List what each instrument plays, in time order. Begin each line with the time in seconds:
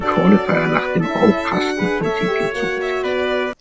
0.00 tuba D4, horn F#4, trumpet A4, violin D5
0.27 tuba C#4
0.48 tuba B3, trumpet B4
0.99 tuba C#4, horn E4, trumpet A4, violin E5
1.50 tuba D4, horn F#4, violin F#5
1.76 horn G#4, trumpet B4
1.99 tuba A3, horn A4, trumpet C#5, violin E5
2.26 horn G4
2.52 tuba A#3, horn F#4, violin F#5
2.81 violin E5
3.02 tuba B3, trumpet B4, violin D5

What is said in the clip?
Qualifier nach dem Baukastenprinzip hinzugesetzt.